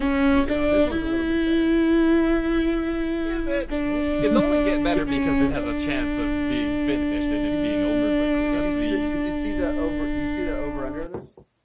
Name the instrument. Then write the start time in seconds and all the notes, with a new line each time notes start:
viola
0.00 C#4
0.48 D4
0.90 E4
3.69 D4
5.06 C#4
5.53 D4